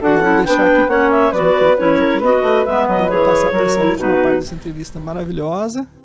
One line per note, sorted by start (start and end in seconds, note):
0.00 0.20 D4
0.00 0.23 F#4
0.00 0.44 A4
0.00 0.44 F#5
0.20 0.42 C#4
0.20 0.45 E4
0.44 0.87 B3
0.44 0.88 D4
0.44 0.89 B4
0.44 0.88 G5
0.87 1.32 A#3
0.87 1.32 C#4
0.87 1.31 C#5
0.87 1.10 F#5
1.10 1.32 E5
1.31 1.77 B3
1.31 1.77 F#4
1.31 1.97 B4
1.31 1.77 D5
1.77 2.21 C#4
1.77 2.21 E4
1.77 2.21 C#5
1.99 2.18 A#4
2.18 2.42 B3
2.18 2.66 F#4
2.18 3.51 B4
2.18 2.65 D#5
2.42 2.64 A3
2.65 2.87 G#3
2.65 3.08 B3
2.65 2.87 E5
2.87 3.09 F#3
2.87 3.09 D#5
3.08 3.51 E3
3.08 3.52 G#4
3.08 3.97 C#5
3.51 3.95 F#3
3.51 3.77 F#4
3.51 3.97 A#4
3.77 3.97 E4
3.97 4.42 B2
3.97 4.41 D#4
3.97 4.43 F#4
3.97 4.43 B4